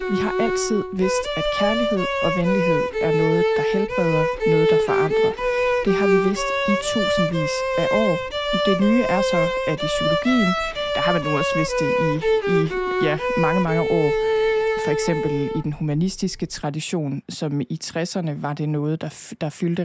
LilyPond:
\new Staff \with { instrumentName = "violin" } { \time 4/4 \tempo 4 = 123 fis'2 b'8 d''4. | cis''4 b'4 a'2 | b'4 a'4 g'8 a'8 b'4 | g'4 cis''4 d''4 c''4~ |
c''4 d''4 c''2 | d''4 e''4 d''4 cis''4 | b'4 a'8 g'8 fis'4 b'4 | a'1 | }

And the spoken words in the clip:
Vi har altid vidst, at kærlighed og venlighed er noget, der helbreder, noget, der forandrer. Det har vi vidst i tusindvis af år. Det nye er så, at i psykologien, der har man nu også vidst det i, i ja, mange, mange år. For eksempel i den humanistiske tradition, som i 60'erne var det noget, der, der fyldte